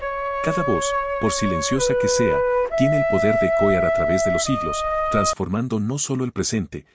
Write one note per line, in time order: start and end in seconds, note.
0.00 1.77 C#5
1.77 2.67 B4
2.69 4.45 E5
4.45 5.33 D#5